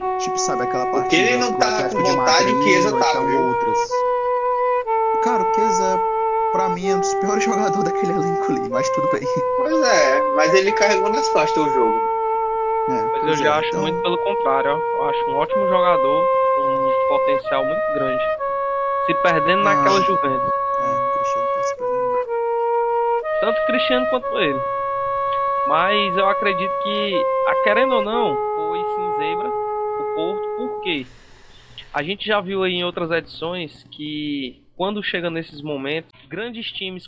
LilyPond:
\new Staff \with { instrumentName = "saxophone" } { \time 4/4 \tempo 4 = 62 fis'2 b'4 ais'4 | b'4 a'2 g'4~ | g'4 c''8 b'8 c''4 a'4~ | a'2 ais'2 |
c''2 dis''4 cis''4~ | cis''2~ cis''8 b'8 ais'4 | dis''4 cis''2. | c''4 gis'2. | }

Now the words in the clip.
Tipo, sabe, aquela Porque partida ele não tá com de vontade, Madrid, o Chiesa ou tava, então viu? outras. Cara, o Chiesa, pra mim, é um dos piores jogadores daquele elenco ali, mas tudo bem. Pois é, mas ele carregou nas costas o jogo. É, Mas pois eu já é, acho então, muito pelo contrário, ó. Eu acho um ótimo jogador, com um potencial muito grande. Se perdendo Ah. naquela Juventus. É, o Cristiano tá se perdendo. Tanto Cristiano quanto ele. Mas eu acredito que, a querendo ou não, foi sim zebra o Porto. Por quê? A gente já viu aí em outras edições que quando chega nesses momentos, grandes times